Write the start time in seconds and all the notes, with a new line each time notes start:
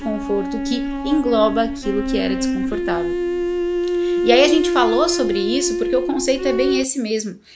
0.00 C#4
1.81 C4
2.71 F4
6.36 F#4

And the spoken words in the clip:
conforto que engloba aquilo que era desconfortável. E aí a gente falou sobre isso porque o conceito é bem esse mesmo.